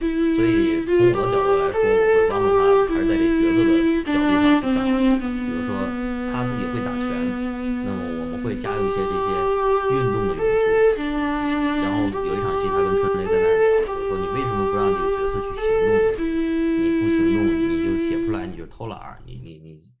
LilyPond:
\new Staff \with { instrumentName = "viola" } { \time 4/4 \tempo 4 = 104 e'4. f'8 g'4 a'4 | g'4 e'2 d'4 | c'4 b2.~ | b2. g'4~ |
g'2 a'4 d'4~ | d'4 g'2 a'4 | g'2. a'4 | e'1 | }